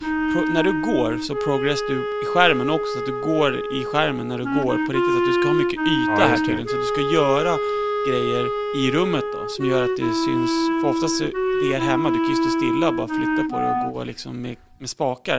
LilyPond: \new Staff \with { instrumentName = "clarinet" } { \time 4/4 \tempo 4 = 138 dis'2. gis'4~ | gis'1~ | gis'2~ gis'16 cis'8 dis'8 f'8.~ | f'4~ f'16 dis'2 gis'8.~ |
gis'1~ | gis'2 fis'4 e'4~ | e'2 fis'4 e'4~ | e'2 dis'4 b4 | }